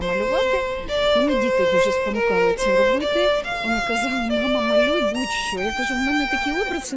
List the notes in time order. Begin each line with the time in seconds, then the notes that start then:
0.01 C5
0.88 D5
1.28 C5
2.13 A#4
2.57 C5
3.00 D5
3.44 F5
4.29 D5
5.14 A#5
5.57 G5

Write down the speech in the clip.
малювати. Мене діти дуже спонукали це робити. Вони казали, мама, малюй будь-що. Я кажу, в мене такі образи